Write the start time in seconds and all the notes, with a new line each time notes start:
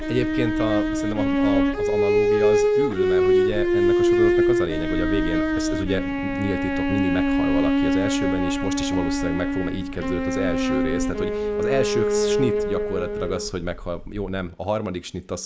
0.00 D#4
1.16 C#4
1.73 G#4
2.92 F#4
3.53 F4
4.68 D#4
5.86 C#4
9.99 C4
11.13 G#3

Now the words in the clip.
Egyébként a, szerintem a, a, az analógia az ül, mert hogy ugye ennek a sorozatnak az a lényeg, hogy a végén, ez, ez ugye nyílt titok, mindig meghal valaki az elsőben is, most is valószínűleg meg fog, mert így kezdődött az első rész. Tehát, hogy az első snit gyakorlatilag az, hogy meghal, jó nem, a harmadik snit az,